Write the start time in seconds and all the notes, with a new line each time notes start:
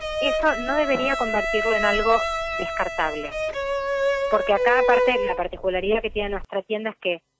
0.00 D#5
0.47 E5
3.31 D#5
3.53 C#5
4.55 B4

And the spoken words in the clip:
eso no debería convertirlo en algo descartable. Porque acá, aparte, la particularidad que tiene nuestra tienda es que